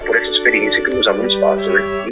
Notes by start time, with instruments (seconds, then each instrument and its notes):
0.00 cello D4, viola F#4, violin A4 D5
1.05 cello G3, viola G4, violin B4
1.57 violin C#5 E5